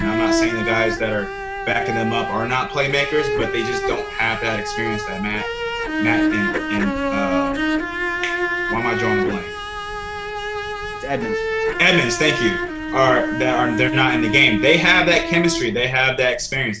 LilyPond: \new Staff \with { instrumentName = "cello" } { \time 4/4 \tempo 4 = 123 e'4 f'4 g'2~ | g'2 gis'4 g'4 | gis'2. ais'4 | dis'4 f'8 dis'8 cis'4. dis'8 |
f'2 fis'4 gis'4~ | gis'2. a'4 | f'2 dis'2~ | dis'2. e'4 | }